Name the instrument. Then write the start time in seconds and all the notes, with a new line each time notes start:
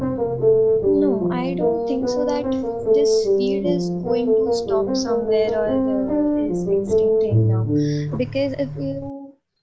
tuba
0.00 C4
0.18 A#3
0.40 A3
0.81 G3
1.19 F3
1.59 A#3
2.02 B3
2.43 C4
2.63 A#3
2.85 A3
3.24 G3
3.63 F3
4.05 A#3
4.25 A3
4.45 A#3
4.66 G3
4.86 C4
5.06 A#3
5.25 A3
5.46 A#3
5.67 C4
6.08 D4
6.48 F3
6.66 G3
6.89 A3
7.30 A2
7.65 D3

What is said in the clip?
No, I don't think so that this field is going to stop somewhere or uh, is extincting now. Because if you